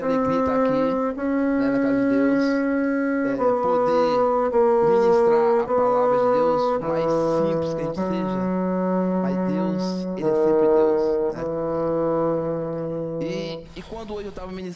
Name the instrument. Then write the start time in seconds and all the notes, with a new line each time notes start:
bassoon
0.00 C4
1.16 C#4
3.37 B3
4.51 A#3
5.66 B3
6.80 E3
7.96 F#3
10.19 D#3
11.34 E3